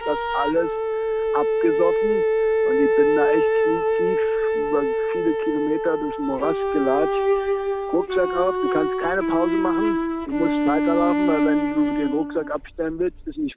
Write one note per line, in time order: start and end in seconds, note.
0.00 0.55 A#4
0.55 6.38 A4
6.40 8.07 G4
8.07 9.18 F#4
9.18 10.28 E4
10.28 12.51 D4